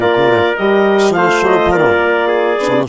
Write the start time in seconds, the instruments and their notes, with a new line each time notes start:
0.00 bassoon A#3, horn F4, trumpet A#4, clarinet D5
0.56 bassoon G3, horn G4, clarinet D#5
1.12 bassoon A3, horn F4, trumpet C5, clarinet F5
1.45 clarinet D#5
1.71 bassoon A#3, trumpet A#4, clarinet D5
2.27 trumpet G#4
2.58 bassoon B3, horn D4